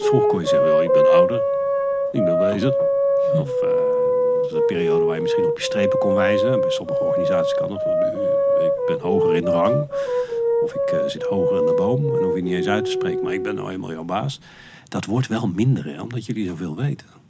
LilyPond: \new Staff \with { instrumentName = "horn" } { \time 4/4 \tempo 4 = 140 gis'4 cis''4 c''4 cis''4~ | cis''4 dis''4 cis''2 | b'2~ b'8 ais'8 gis'4 | ais'4 c''2. |
cis''2 dis''4 cis''4~ | cis''8 b'8 a'4 d''4 cis''8 b'8 | ais'4 cis''4 b'2 | ais'4 fis'2. | }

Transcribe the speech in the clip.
Vroeger kon je zeggen: joh, ik ben ouder, ik ben bezig. Of eh, een periode waar je misschien op je strepen kon wijzen. Bij sommige organisaties kan dat. Ik ben hoger in de rang. Of ik eh, zit hoger in de boom. En hoef je niet eens uit te spreken. Maar ik ben nou eenmaal jouw baas. Dat wordt wel minder, hè, omdat jullie zoveel weten.